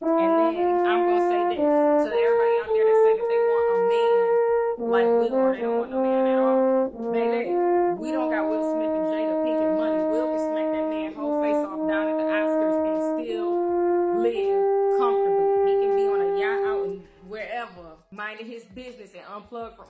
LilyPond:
\new Staff \with { instrumentName = "horn" } { \time 4/4 \tempo 4 = 113 e'4 f'2 d'4 | ais'4 a'4 ais'2~ | ais'4 ais4 c'8 ais8 c'4~ | c'4 ais4 f'4 dis'4~ |
dis'1~ | dis'4 d'4 dis'2~ | dis'4 f'2 g'4~ | g'1 | }